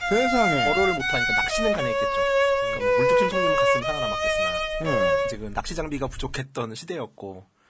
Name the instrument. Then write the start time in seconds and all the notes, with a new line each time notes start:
violin
0.00 F5
0.99 F#5
1.49 D#5
1.78 C#5
2.79 B4
3.31 C#5
3.81 D#5
4.84 C#5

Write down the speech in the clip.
세상에. 어로를 못하니까 낚시는 가능했겠죠. 그러니까 뭐 물뚝심송님은 갔으면 살아남았겠으나 예. 이제 그 낚시 장비가 부족했던 시대였고